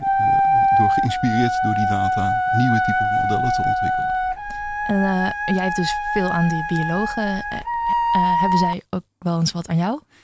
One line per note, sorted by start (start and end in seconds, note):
0.00 1.06 G5
1.06 4.33 F#5
4.35 7.63 G#5
7.64 8.73 A#5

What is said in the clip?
eh, door geïnspireerd door die data nieuwe type modellen te ontwikkelen. En eh, jij hebt dus veel aan die biologen. Eh, hebben zij ook wel eens wat aan jou?